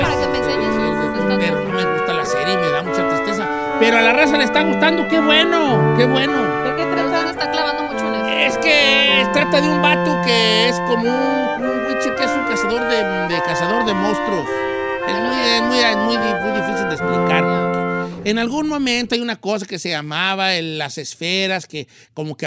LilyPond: <<
  \new Staff \with { instrumentName = "trumpet" } { \time 4/4 \tempo 4 = 106 b'2. cis''4 | d''4 e''4 fis''2 | e''2 d''2 | e''8 fis''8 g''2. |
a''2.~ a''8 g''8~ | g''8 dis''4 f''4 g''4 a''8~ | a''8 ais''2 a''4.~ | a''8 g''4. f''2 | }
  \new Staff \with { instrumentName = "clarinet" } { \time 4/4 fis'2 b'4 ais'4 | b'4 a'2 b'4~ | b'4 a'8 g'8 fis'4 a'4~ | a'4 b'4 c''2~ |
c''2.~ c''8 d''8~ | d''8 c''4. ais'4. c''8~ | c''8 d''4 c''2 d''8~ | d''4 c''8 ais'8 a'2 | }
  \new Staff \with { instrumentName = "trombone" } { \time 4/4 d'2. fis'4~ | fis'4 e'4 d'2~ | d'4 cis'4 a4 fis'4 | e'4 d'4 e'2 |
f'2.~ f'8 d'8~ | d'8 g'4 f'4 dis'4 f'8~ | f'4. g'4 f'4.~ | f'4 e'4 c'2 | }
  \new Staff \with { instrumentName = "double bass" } { \time 4/4 b4 a4 g4 fis4 | b4 cis'4 d'8 cis'8 b8 a8 | g4 a4 d4 d'4 | cis'4 b4 a4 ais8 a8 |
g8 f2. b8~ | b8 c'4 d'4 dis'4.~ | dis'8 d'4 e'4 f'8 e'8 d'8 | c'8 ais8 c'4 f2 | }
>>